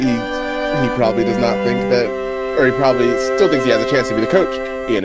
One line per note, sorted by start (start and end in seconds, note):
0.00 0.99 B3
0.00 1.00 D4
0.00 1.02 D5
0.00 1.00 G5
0.99 1.99 G3
0.99 5.00 G4
0.99 2.02 B4
0.99 2.03 F5
2.01 5.00 C4
2.01 5.00 C5
2.01 5.00 E5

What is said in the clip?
he's he probably does not think that, or he probably still thinks he has a chance to be the coach again